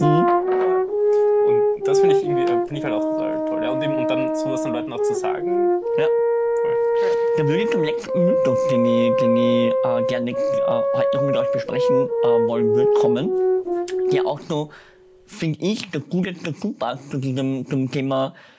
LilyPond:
\new Staff \with { instrumentName = "horn" } { \time 4/4 \tempo 4 = 134 f'4 fis'4 gis'2 | g'4 f'4 dis'2~ | dis'2. gis'8 fis'8 | f'4 ais'2.~ |
ais'2 c''2~ | c''2. cis''4~ | cis''2 b'4 ais'4 | gis'4. fis'4 f'8 fis'4 | }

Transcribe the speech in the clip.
Mhm. Und das finde ich irgendwie, äh, finde ich halt auch total toll. Ja. Und, eben, und dann sowas den Leuten auch zu sagen, Ja. voll. Da würde ich zum letzten Mythos, den ich, den ich äh, gerne äh, heute noch mit euch besprechen äh, wollen würde, kommen. Der auch so, finde ich, der gute dazu passt zu diesem zum Thema